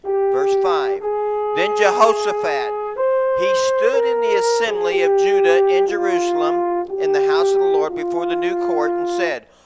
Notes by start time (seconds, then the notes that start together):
0.04 G4
1.01 G#4
2.96 C5
3.93 A#4
4.67 G#4
4.91 G4
5.88 F4
6.89 G4
7.89 F4